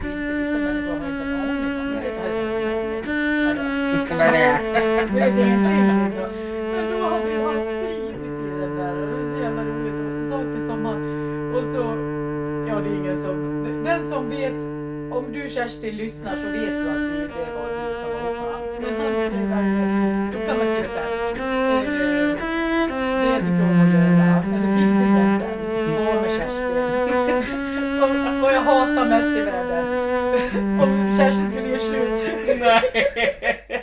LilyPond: \new Staff \with { instrumentName = "cello" } { \time 4/4 \tempo 4 = 59 d'4 cis'4 a4 d'8 cis'8 | b8 a8 g4 a2 | d1~ | d1 |
d'4 ais4. a8 g4 | a8 ais8 c'8 d'8 e'8 c'8 f4 | g4 a4 b4 cis'4 | d'4 b4 g4 a4 | }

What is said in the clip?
ju inte, vissa människor har ju inte en aning om. De Nej. vet ju såhär, Mina vänner-bok. Vadå? Vad är det? vet ingenting liksom. Men då hade ju han skrivit i den där det är så jävla roligt. Och saker som han... Och så... Ja det är ingen som... Den som vet... Om du Kerstin lyssnar så vet du att du, det var du som var ihop med han. Men han skrev verkligen... Då kan man skriva så här. Eh, det jag tycker om att göra, eller fritidsintressen, var med Kerstin. och vad jag hatar mest i världen. om Kerstin skulle göra slut. Nej.